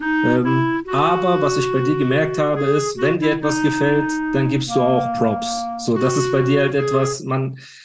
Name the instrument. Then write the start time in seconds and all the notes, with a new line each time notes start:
clarinet
0.00 D#4
0.41 E4
0.84 F#4
2.52 G#4
2.95 F#4
3.18 E4
3.39 D#4
4.66 A#3
5.92 F#4
6.74 G#4